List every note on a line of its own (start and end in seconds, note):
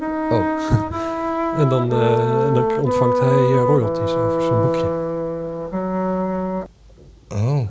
0.00 0.90 D#4
0.90 1.86 E4
1.89 2.84 A3
2.84 3.79 B3
3.79 5.69 E3
5.71 6.66 F#3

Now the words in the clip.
Oh, En dan, eh, en dan ontvangt hij eh, royalties over zijn boekje. oh.